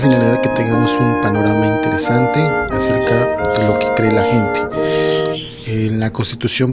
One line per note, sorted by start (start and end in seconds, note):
0.00 0.68 C4
0.00 0.67 D#4
0.00 0.67 C5
0.00 1.33 G#5
0.68 1.34 D4
0.68 1.35 F4
0.68 2.35 A#4
1.33 2.01 D#4
1.33 2.01 G5
2.01 2.69 A#3
2.01 2.68 D4
2.01 2.69 F5
2.35 2.67 G#4
2.67 3.03 C4
2.67 4.03 D#4
2.67 3.35 G4
2.67 3.37 D#5
3.04 3.36 A#3
3.36 4.04 G#3
3.36 4.05 C5
3.36 4.71 F5
4.03 4.71 A#3
4.03 4.71 D4
4.03 4.37 A#4
4.37 4.71 G#4
4.71 5.38 D#3
4.71 5.39 A#3
4.71 5.39 G4
4.71 5.38 D#5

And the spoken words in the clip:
finalidad de que tengamos un panorama interesante acerca de lo que cree la gente. En la constitución